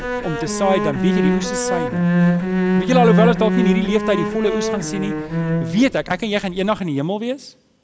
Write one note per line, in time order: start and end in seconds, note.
0.00 0.23 B3
0.23 0.45 A#3
0.45 0.94 G#3
0.94 1.42 F#3
1.43 1.91 B3
1.91 2.39 F3
2.40 2.87 F#3
2.87 3.35 F3
3.36 3.84 F#3
3.86 4.32 G#3
4.32 4.80 A3
4.81 5.29 D#3
5.29 5.77 E3